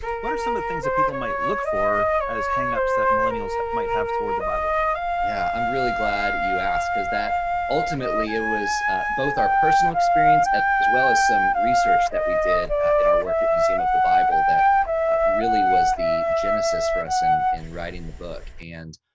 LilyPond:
\new Staff \with { instrumentName = "flute" } { \time 4/4 \tempo 4 = 109 ais'4. c''8 cis''4 dis''4 | cis''4 c''4 ais'2 | dis''4 f''2.~ | f''2~ f''8 dis''8 gis''4~ |
gis''4 g''4 f''4 g''4~ | g''4 f''4 dis''4 d''4 | e''4 fis''4 g''4 e''4 | fis''4 e''2 fis''4 | }